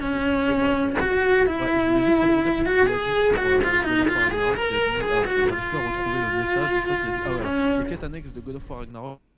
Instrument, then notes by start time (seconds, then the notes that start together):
cello
0.00 C#4
1.00 F#4
1.46 E4
2.65 F#4
2.86 G#4
3.36 F#4
3.63 F4
3.84 D#4
4.08 F4
4.31 G#4
4.55 A#4
5.01 G#4
5.25 F#4
5.49 F4
7.43 C#4